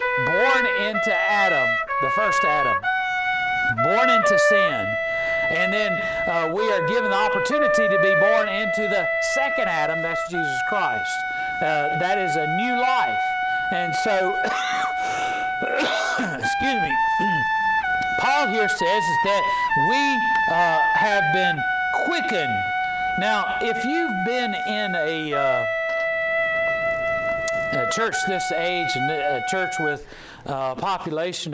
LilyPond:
\new Staff \with { instrumentName = "trumpet" } { \time 4/4 \tempo 4 = 64 b'4 e''4 cis''4 fis''4 | e''8 d''8 e''2 b'4 | d''4 e''2 fis''4~ | fis''1~ |
fis''4. g''8 a''4 fis''4 | ais''8 b''8 a''4. g''8 fis''4~ | fis''2. e''4~ | e''2 fis''2 | }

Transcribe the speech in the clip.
born into Adam, the first Adam born into sin. And then uh, we are given the opportunity to be born into the second Adam, that's Jesus Christ. Uh, that is a new life. And so, excuse me, Paul here says that we uh, have been quickened. Now, if you've been in a uh, a church this age and a church with a population